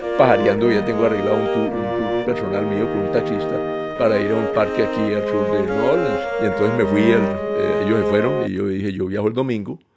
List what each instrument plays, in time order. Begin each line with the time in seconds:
0.00 cello A#3, horn F4 A#4, clarinet D5
0.30 cello G#3
0.56 cello G3, horn A#3, clarinet D#5
0.87 cello G#3, horn G#4
1.12 cello A#3, horn G4
1.68 cello A#2, horn F4, clarinet D5
2.25 cello D#3, horn G4, clarinet D#5
3.97 cello G#3, horn C4 G#4
4.25 cello A#3, horn C#4
4.56 cello C4, horn D#4
4.83 horn A#4
5.10 cello G#3, horn G#4 C5
5.66 cello C#4, horn C#5, clarinet F5
5.94 cello C4
6.23 cello A#3, horn A#4
6.53 cello G#3
6.81 cello G3, clarinet D#5
7.36 cello G#3, horn G#4
7.94 horn C5
8.21 horn F#4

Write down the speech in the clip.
pajareando, ya tengo arreglado un tour, un tour personal mío con un taxista para ir a un parque aquí al sur de Nueva Orleans. Y entonces me fui, eh, ellos se fueron y yo dije, yo viajo el domingo